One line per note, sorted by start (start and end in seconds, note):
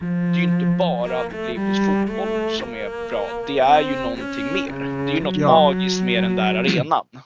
0.00 1.04 F3
1.04 1.30 A#3
1.32 1.56 A3
1.56 2.07 G3
2.07 2.59 A3
2.61 3.62 A#3
3.62 4.15 C4
4.20 4.68 C#4
4.68 5.21 C#3
5.22 6.78 F#3